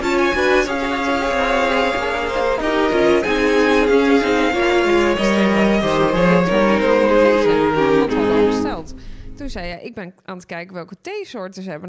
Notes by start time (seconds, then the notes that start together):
0.00 C#4 F4 C#5 A5
0.18 G#5
0.33 D4 F#4 B4
0.64 C#4 G#4 C#5 F5
1.28 C4
1.95 A#3
2.27 C5
2.59 D#4 G4 A#4 D#5
2.91 C#4 F4
3.22 C4 D#4 G#4 G#5
3.86 C#4 F5
4.20 C4 D#4
4.51 A#3 F4 C#5
4.84 G#3
5.16 G3 A#4 D#5
5.81 D#3 G4 C5
6.12 F3 G#4 C#5
6.47 G3 D#4 A#4
6.79 G#3 C5
7.08 G#4
7.43 D#3 A#4
7.75 C#4 G4
8.07 G#2 C4 D#4 G#4